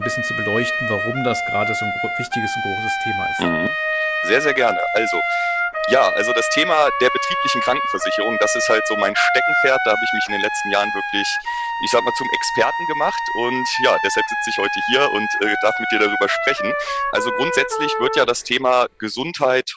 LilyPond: \new Staff \with { instrumentName = "trumpet" } { \time 4/4 \tempo 4 = 105 dis''2 f''2 | g''2 dis''2 | f''2 dis''2 | cis''2 dis''2 |
f''4 fis''4 gis''2 | ais''1 | a''4 gis''2 fis''4~ | fis''8 e''8 d''8 cis''8 b'4 a'4 | }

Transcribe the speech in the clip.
ein bisschen zu beleuchten, warum das gerade so ein wichtiges und großes Thema ist. Mhm. Sehr, sehr gerne. Also ja, also das Thema der betrieblichen Krankenversicherung, das ist halt so mein Steckenpferd. Da habe ich mich in den letzten Jahren wirklich, ich sag mal, zum Experten gemacht. Und ja, deshalb sitze ich heute hier und äh, darf mit dir darüber sprechen. Also grundsätzlich wird ja das Thema Gesundheit